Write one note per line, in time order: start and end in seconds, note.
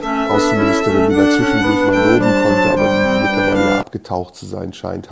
0.00 0.27 A3
0.00 0.29 C#4
0.00 1.64 A4
0.00 1.09 E5
0.27 0.54 B3
0.27 0.55 D4
0.54 0.81 C#4
0.54 0.82 E4
0.85 1.12 A3
0.85 1.10 C#4
1.09 3.01 D4
1.09 1.39 D4
1.09 1.91 F#5
1.39 1.61 C#4
1.61 1.88 B3
1.67 2.19 B4
1.92 2.18 A3
1.92 2.20 G5
2.18 2.45 G3
2.18 3.28 C5
2.18 2.76 A5
2.48 2.75 F#3
2.75 3.83 G3
2.75 3.55 G5
3.01 3.28 C4
3.28 3.83 D4
3.28 3.82 B4
3.55 3.82 F5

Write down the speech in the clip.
Außenministerin, die man zwischendurch mal loben konnte, aber die mittlerweile ja abgetaucht zu sein scheint,